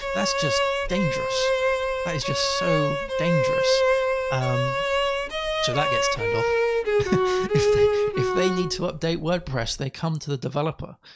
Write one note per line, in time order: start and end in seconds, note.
0.00 0.88 C#5
0.88 2.21 C5
2.21 3.08 C#5
3.08 4.40 C5
4.40 5.29 C#5
5.30 5.73 D#5
5.73 6.17 C#5
6.18 6.84 A#4
6.84 7.05 G#4
7.05 7.48 F#4
7.48 8.13 G#4
8.13 8.79 F#4